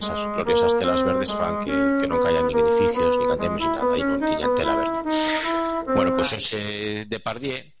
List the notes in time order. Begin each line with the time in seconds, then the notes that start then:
0.01 G#3
0.45 A#3
0.82 C4
1.27 G#3
1.66 C#4
2.09 B3
2.52 A#3
2.93 B3
3.38 G#3
3.59 E4
3.79 B3
3.97 C#4
4.20 D#4
4.41 B3
4.62 E4
5.04 D#4
5.42 E4
5.86 C4